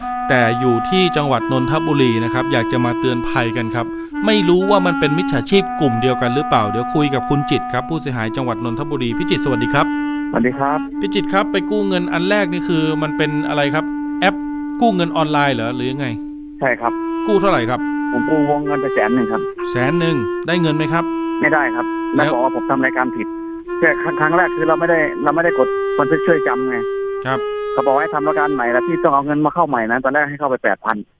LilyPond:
\new Staff \with { instrumentName = "clarinet" } { \time 4/4 \tempo 4 = 66 b4. e'2~ e'8~ | e'8 d'8 cis'4 b2~ | b4 e'4 d'4. cis'8 | d'1~ |
d'2~ d'8 e'4 d'8~ | d'8 g'4 f'4 e'4.~ | e'2 f'2 | g'2 gis'4 g'8 f'8 | }